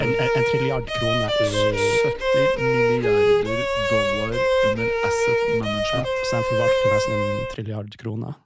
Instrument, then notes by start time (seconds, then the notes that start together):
violin
0.00 A#4
0.87 D#5
1.27 D5
1.52 C5
1.72 A#4
2.19 C5
2.56 A#4
3.02 G#4
3.45 C#5
4.32 C5
4.76 A#4
5.62 D#5
6.03 C5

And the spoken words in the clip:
en, en, en trilliard kroner i 70 milliarder dollar under asset ja, management. Så de forvalter nesten en trilliard kroner.